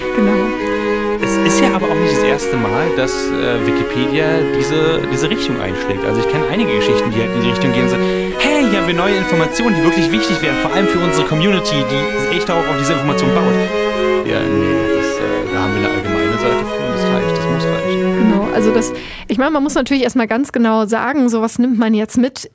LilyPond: <<
  \new Staff \with { instrumentName = "violin" } { \time 4/4 \tempo 4 = 101 b'2 cis''4 b'4 | ais'4 gis'2.~ | gis'2 ais'4 b'4 | cis''2 dis''8 e''8 fis''4 |
gis''4 fis''4 e''4 dis''4 | fis''4 e''4 dis''2 | cis''2 fis''4 e''4 | dis''4 cis''2 b'4 | }
  \new Staff \with { instrumentName = "violin" } { \time 4/4 fis'4 gis'4 ais'4 gis'4 | fis'2 f'8 dis'8 f'4~ | f'2 g'4 gis'4 | ais'2 b'2~ |
b'4 cis''8 dis''8 gis'8 ais'8 c''4~ | c''4 cis''2 c''4 | gis'2 fis'4 gis'8 ais'8 | b'2~ b'8 ais'8 fis'4 | }
  \new Staff \with { instrumentName = "viola" } { \time 4/4 dis'2 e'4 dis'4 | cis'1~ | cis'2. dis'4 | fis'2~ fis'8 e'8 fis'8 dis'8 |
e'4. dis'8 e'8 fis'8 gis'4~ | gis'2 a'4 gis'8 fis'8 | e'4. dis'8 cis'8 dis'8 e'8 fis'8 | gis'2 fis'8. e'16 dis'4 | }
  \new Staff \with { instrumentName = "cello" } { \time 4/4 b4 gis4 g4 gis4 | ais8 b8 cis'2 cis4~ | cis4 cis'8 b8 ais4 gis4 | fis2 b8 cis'8 dis'8 b8 |
e'4 ais8 c'8 cis'4 gis4~ | gis4 cis'4 fis4 gis4 | cis4 cis'8 b8 ais4 gis4~ | gis8 fis8 e4 fis4 b,4 | }
>>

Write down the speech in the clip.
Genau. Es ist ja aber auch nicht das erste Mal, dass äh, Wikipedia diese, diese Richtung einschlägt. Also ich kenne einige Geschichten, die halt in die Richtung gehen, so, hey, hier haben wir neue Informationen, die wirklich wichtig wären, vor allem für unsere Community, die echt darauf auf diese Information baut. Ja, nee, das, äh, da haben wir eine allgemeine Seite für und das reicht, das muss reichen. Genau, also das, ich meine, man muss natürlich erstmal ganz genau sagen, so was nimmt man jetzt mit.